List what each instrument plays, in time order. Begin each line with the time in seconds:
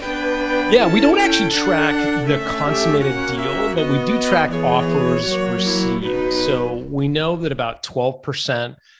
0.00 cello B3, viola D4, violin B4 G5
0.77 cello C#4, viola E4, violin A4 A5
1.13 violin G5
1.50 cello D4, viola D4, violin F#5
2.25 cello A3, viola C#4, violin E5
2.64 violin G4
3.00 cello A#3, violin F#4 F#5
3.38 violin E5
3.77 viola B3, cello B3, violin D#5
4.48 cello E3, violin G#4 C#5
5.22 cello F#3, violin F#4
5.30 viola A#3
5.65 violin E4
6.01 cello B2, viola F#3, violin D#4 B4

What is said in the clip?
Yeah, we don't actually track the consummated deal, but we do track offers received. So we know that about 12%